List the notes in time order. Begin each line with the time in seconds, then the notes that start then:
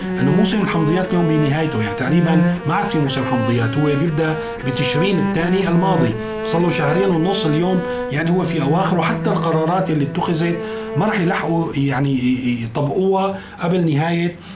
0.00 F#3
0.53 G#3
1.05 A3
1.52 A#3
2.06 F3
2.57 A#3
3.08 C4
3.55 C#4
4.08 A#3
4.61 B3
5.10 G3
5.39 F#3
5.64 E3
6.11 A3
6.61 B3
7.15 A3
7.62 B3
8.17 E3
10.19 A3